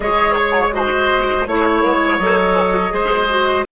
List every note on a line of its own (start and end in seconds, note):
0.00 1.46 G#3
0.00 0.72 G#4
0.00 0.74 C#5
0.00 0.34 D#5
0.36 0.73 C#5
0.72 1.45 F#4
0.72 1.47 C5
0.72 1.46 D#5
1.46 1.83 A3
1.46 2.21 E4
1.46 2.18 C#5
1.46 2.93 C#5
1.84 2.19 G#3
2.18 2.92 F#3
2.18 2.90 A4
2.18 3.64 D#5
2.90 3.65 G#3
2.90 3.26 G#4
2.90 3.65 C5
3.29 3.65 F#4